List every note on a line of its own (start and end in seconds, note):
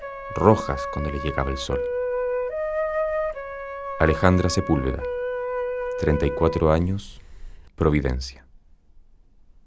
0.00 1.67 C#5
1.68 2.49 B4
2.49 3.33 D#5
3.34 4.98 C#5
4.98 6.65 B4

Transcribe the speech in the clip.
rojas cuando le llegaba el sol. Alejandra Sepúlveda, 34 años, Providencia.